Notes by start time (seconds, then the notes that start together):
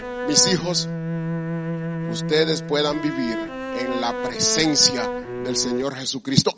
0.00 B3
0.57 E3
2.92 E4
3.47 C4
4.06 B3
4.33 A3
4.64 B3
5.24 B2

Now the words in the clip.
mis hijos, ustedes puedan vivir en la presencia del Señor Jesucristo.